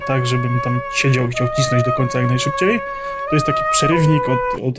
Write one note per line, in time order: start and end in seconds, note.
0.00 1.29 C#5
1.33 1.97 D#5
1.97 3.27 C#5
3.27 3.91 D#5
3.91 4.56 B4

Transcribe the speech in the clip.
tak, żebym tam siedział i chciał cisnąć do końca jak najszybciej. To jest taki przerywnik od, od,